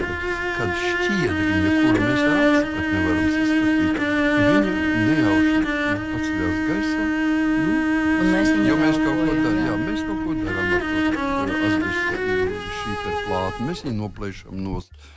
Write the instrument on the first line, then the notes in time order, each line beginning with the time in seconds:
cello
0.00 F4
1.28 D#4
1.98 D4
2.62 D#4
3.97 D4
4.63 D#4
5.63 D4
5.96 D#4
10.47 F4
10.80 D#4
11.15 C#4
11.48 D#4
11.80 F4
12.15 F#4
12.47 G#4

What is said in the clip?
kad, kad šķiedriņa, kuru mēs ar aci pat nevaram saskatīt, viņu nejauši paceļās gaisā. Nu, un mēs viņu mēs kaut ko darām. Jā. jā, mēs kaut ko darām ar to uh, asbestu uh, šīferu plātni. Mēs viņu noplēšam nost.